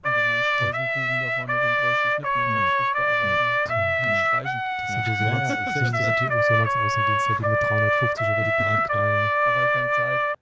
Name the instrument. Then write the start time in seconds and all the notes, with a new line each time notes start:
trumpet
0.04 D5
0.72 E5
1.47 D5
2.23 C#5
2.94 D5
3.68 E5
4.44 F#5
5.92 E5
6.29 D5
6.64 C#5
7.42 D5
8.16 E5
8.88 D5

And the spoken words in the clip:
Also mein Streuselkuchen da vorne, den bräuchte ich nicht mit dem Nee. Lackstift bearbeiten. Nee. Den Tja, kann genau. ich streichen. Das Ja. sind die Sonax, Ja, ja, das echt sind, die Sonax-Außendienste, die mit 350 über die Bahn knallen. Aber halt keine Zeit.